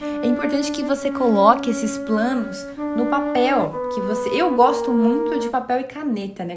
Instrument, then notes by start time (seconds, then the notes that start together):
bassoon
0.00 D4
0.94 C#4
2.76 D4
3.71 B3
4.59 A#3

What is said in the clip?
é importante que você coloque esses planos no papel, que você, eu gosto muito de papel e caneta, né?